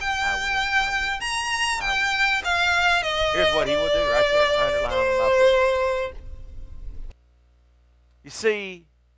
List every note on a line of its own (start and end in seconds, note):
0.00 1.20 G5
1.20 1.80 A#5
1.80 2.42 G5
2.44 3.02 F5
3.02 3.63 D#5
3.66 4.88 D5
4.89 6.12 C5